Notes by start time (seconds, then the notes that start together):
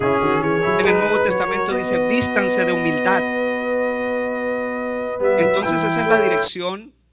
0.00 C#3 C#4 E4 G#4
0.20 D#3 F#4
0.40 E3 G#4 C#5
0.62 F#3 E4
0.84 G#3 D#4 B4
1.07 B4
1.27 F#3 F#4 C#5
1.47 A#4
1.69 B3 B4 D#5
5.19 G3 B3 E5
5.43 F#3
5.62 E3 E4 G5
6.04 A3 C#5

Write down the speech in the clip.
En el Nuevo Testamento dice, vístanse de humildad. Entonces esa es la dirección